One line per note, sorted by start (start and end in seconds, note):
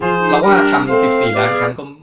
0.00 0.42 F3
0.00 0.20 F4
0.00 0.42 G#4
0.00 0.42 C5
0.20 0.42 D#4
0.42 0.86 G3
0.42 0.88 D4
0.42 0.85 G4
0.42 0.85 A#4
0.86 1.32 A3
0.86 1.32 C4
0.86 1.30 C5
0.86 1.72 F5
1.33 1.72 B3
1.33 1.49 G4
1.33 1.72 D5
1.49 1.70 G#4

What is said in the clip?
เราว่าทำสิบสี่ล้านครั้งก็